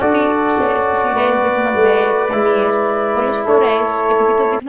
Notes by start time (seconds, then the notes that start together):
0.00 D4 F#4 A4 D5
0.59 C#4
1.13 B3 B4
1.75 A3
2.31 G#3 E4
3.44 A3 A4 C#5